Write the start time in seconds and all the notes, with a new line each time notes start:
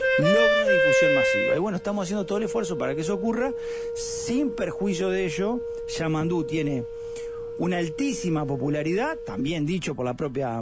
0.00 C5
0.22 D5
0.65 C5
1.58 A#4